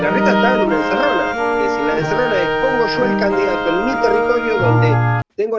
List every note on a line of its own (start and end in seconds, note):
0.00 0.70 G3
0.00 1.34 D#4
0.00 0.65 A#4
0.00 0.67 D#5
0.67 1.31 G#3
0.67 1.35 C5
0.67 1.97 F5
1.31 1.97 A#3
1.31 1.99 D4
1.31 3.30 A#4
1.98 2.96 D#3
1.98 4.58 D#4
1.98 3.29 G5
2.99 3.28 G3
3.28 3.93 G#3
3.28 3.96 C5
3.28 5.22 F5
3.95 4.59 A#3
3.95 4.90 A#4
4.58 5.22 A#2
4.58 5.22 D4
4.90 5.22 G#4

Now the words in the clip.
la reta está en una encerrona. Es decir, la encerrona es pongo yo el candidato en mi territorio donde tengo